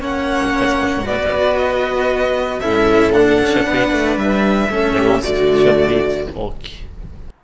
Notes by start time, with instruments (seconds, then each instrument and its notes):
0.00 cello A#3 C#4, viola C#5, violin F#5
1.02 cello B3 F#4, viola B4, violin D5
1.57 violin D#5
2.59 cello C#4 E4, viola A4, violin E5
3.12 cello D4, violin F#5
3.41 cello C#4
3.65 cello B3, viola B4
3.92 cello A3
4.16 cello G3, violin E5
4.69 cello A3 C#4, viola A4
4.96 viola G4
5.22 cello D3 A3, viola F#4, violin D5